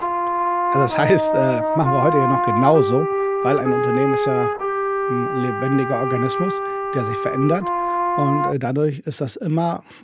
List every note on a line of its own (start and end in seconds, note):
0.00 0.89 F4
0.89 1.81 D#4
1.84 2.74 F4
2.74 3.64 G4
3.64 4.56 G#4
4.59 7.59 G4
7.60 8.52 F4